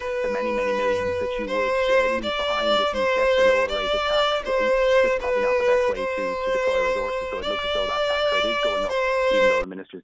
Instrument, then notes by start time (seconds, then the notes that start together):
violin
0.00 B4
1.47 C5
2.22 D5
2.93 C5
3.68 D5
4.45 C5
5.20 B4
5.95 C5
7.41 D5
8.89 C5